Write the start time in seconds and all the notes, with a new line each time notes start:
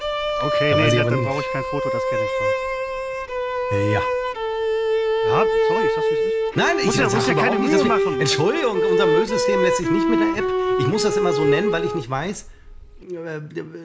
0.00 D5
1.09 C5
3.28 B4
4.34 A4
6.54 G4
8.73 A4
9.28 B4
9.83 E4
10.37 F#4
10.94 G#4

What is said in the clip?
Okay, da nee, dann, dann brauche ich kein Foto, das kenne ich schon. Ja, ja, sorry, ich sag's, wie es ist. Nein, ich muss ja, muss ja keine Mühe machen. Entschuldigung, unser Müllsystem lässt sich nicht mit der App. Ich muss das immer so nennen, weil ich nicht weiß. Äh, äh,